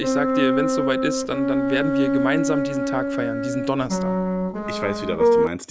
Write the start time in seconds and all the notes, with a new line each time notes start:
0.00 C4
1.27 C#4
3.89 F#3
4.52 G#3
5.17 A#3